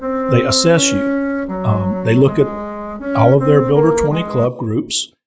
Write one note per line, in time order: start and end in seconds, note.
0.00 0.72 C4
0.72 1.47 C#4
1.48 2.23 F#3
2.26 2.99 G#3
2.99 3.36 C#4
3.39 3.74 C4
3.74 4.09 A#3
4.09 4.47 G#3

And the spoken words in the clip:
they assess you um, they look at all of their Builder 20 club groups